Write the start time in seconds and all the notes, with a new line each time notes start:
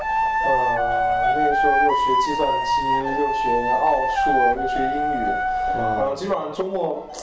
0.00 A5
0.76 F#5
1.51 G5
1.88 B5
2.25 A#5
3.03 A5
4.15 G5
4.55 F#5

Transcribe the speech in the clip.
呃，那个时候又学计算机，又学奥数，又学英语，然后嗯，基本上周末